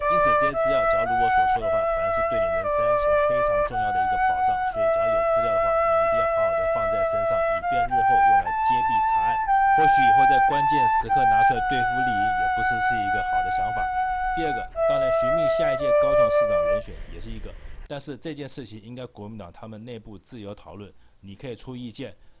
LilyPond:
\new Staff \with { instrumentName = "flute" } { \time 4/4 \tempo 4 = 114 d''4 e''4 fis''4 e''4~ | e''4 d''2 fis''4~ | fis''4 e''2.~ | e''2~ e''8 f''8 g''4 |
a''2 g''2 | a''4 g''4 fis''2~ | fis''1 | e''2 d''2 | }